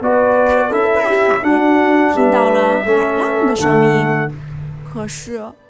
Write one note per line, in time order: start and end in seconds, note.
0.00 0.71 B3
0.00 0.71 F#4
0.00 0.68 B4
0.00 0.72 D5
0.68 1.42 C#4
0.68 1.42 E4
0.68 1.04 A4
0.68 1.43 E5
1.07 1.43 G4
1.42 2.14 D4
1.42 2.85 D4
1.42 2.15 F#4
1.42 2.15 F#5
2.14 2.85 G3
2.14 2.84 B4
2.14 3.58 E5
2.84 3.56 A3
2.84 3.57 C#4
2.84 4.27 A4
3.58 4.31 D3
3.58 4.29 A3
3.58 4.32 F#5